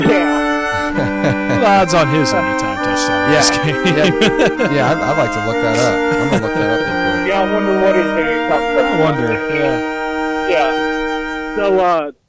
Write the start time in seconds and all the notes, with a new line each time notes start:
0.00 D4 A4 F#5
0.92 G3 B4 G5
1.85 C4 D#4 C5
2.74 B3 D4 D5
3.65 C4 D#4 G4
4.09 A#3
4.57 G#3 C5 F5
5.48 A#3 D4 A#4
6.37 D#3 D#4 G5
6.84 F3 D4
7.28 G3 D#4 D#5
8.20 A#3 F5
8.66 D4
9.09 D#3 D#4 G5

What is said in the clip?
Yeah. Well, the odds on his anytime touchdown in Yeah, this game. yeah, yeah. I'd, I'd like to look that up. I'm gonna look that up real quick. Yeah. I wonder what is anytime. I wonder. Yeah. Yeah. So, uh,